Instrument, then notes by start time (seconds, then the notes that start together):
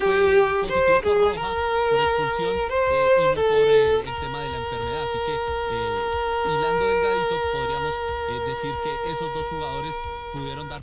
violin
0.00 G4
0.68 C5
1.02 G#4
1.36 A#4
2.69 C5
3.35 A4
4.05 A#4